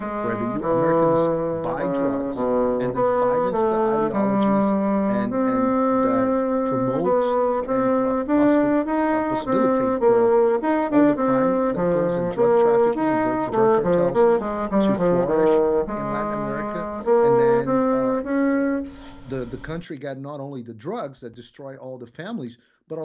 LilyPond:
\new Staff \with { instrumentName = "bassoon" } { \time 4/4 \tempo 4 = 102 gis4 e2 cis4 | b,4 b4 a4 g4~ | g4 c'2. | b4 c'4 d'4 dis'4 |
c'4 ais4 dis'8 d'8 c'4 | f4 ais4 dis'4 a8 f8 | ais8 gis8 g8 f8 dis4 gis4~ | gis4 ais4 c'4 cis'4 | }